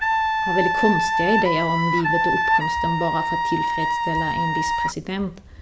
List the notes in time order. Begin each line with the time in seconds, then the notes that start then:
0.00 A5
1.44 B5
2.03 A5
2.60 A#5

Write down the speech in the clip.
ha väldigt konstiga idéer om livet och uppkomsten bara för att tillfredsställa en viss president.